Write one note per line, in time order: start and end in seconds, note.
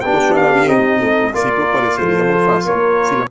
0.00 0.66 B3
0.00 0.67 D4
0.00 0.99 G4
0.00 0.33 G5
0.36 0.68 F5
0.66 1.31 C4
0.66 1.32 D#4
0.66 1.34 D#5
0.99 1.32 A4
1.33 1.99 A#3
1.33 3.27 F4
1.33 1.98 A#4
1.33 1.97 D5
1.97 2.65 F3
1.97 2.63 A4
1.97 2.62 C5
2.63 3.27 A#3
2.63 3.27 A#4
2.63 3.27 C#5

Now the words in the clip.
esto suena bien y en principio parecería muy fácil, si las